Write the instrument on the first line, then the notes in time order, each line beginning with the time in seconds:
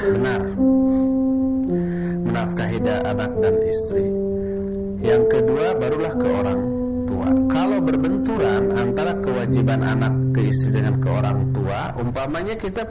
tuba
0.00 G3
0.57 C4
1.67 F3
2.78 B3
3.34 A3
3.89 G3
5.03 A3
6.12 B3
7.23 C4
8.35 G3
9.45 C3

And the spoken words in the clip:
benar. Menafkahi anak dan istri. Yang kedua barulah ke orang tua. Kalau berbenturan antara kewajiban anak ke istri dengan ke orang tua, umpamanya kita